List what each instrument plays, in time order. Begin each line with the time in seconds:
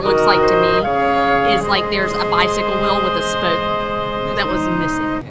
0.00 bassoon D#3, clarinet F#4, oboe A#4, flute D#5
0.41 oboe C5
0.81 bassoon C#3, clarinet G#4, oboe C#5, flute F5
1.60 bassoon G#3, oboe C5, flute D#5
4.44 clarinet D#4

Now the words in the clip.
looks like to me is like there's a bicycle wheel with a spoke that was missing.